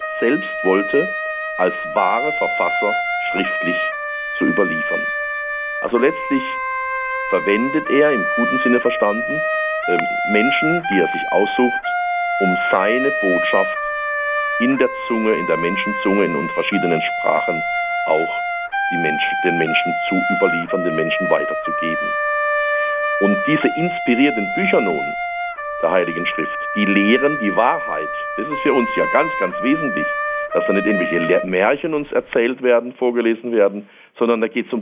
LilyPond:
\new Staff \with { instrumentName = "trumpet" } { \time 4/4 \tempo 4 = 61 dis''2 f''4. dis''8 | d''2 c''2 | d''4 dis''4 f''4 g''4 | f''4 dis''4 d''4 c''4~ |
c''4 f''2 g''4 | f''4 dis''4 d''2 | f''2 d''2~ | d''4 c''4 d''4 dis''4 | }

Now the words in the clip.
selbst wollte, als wahre Verfasser schriftlich zu überliefern. Also letztlich verwendet er im guten Sinne verstanden ähm, Menschen, die er sich aussucht, um seine Botschaft in der Zunge, in der Menschenzunge, in verschiedenen Sprachen auch Menschen, den Menschen zu überliefern, den Menschen weiterzugeben. Und diese inspirierten Bücher nun der Heiligen Schrift, die lehren die Wahrheit. Das ist für uns ja ganz, ganz wesentlich, dass da nicht irgendwelche Märchen uns erzählt werden, vorgelesen werden, sondern da geht es um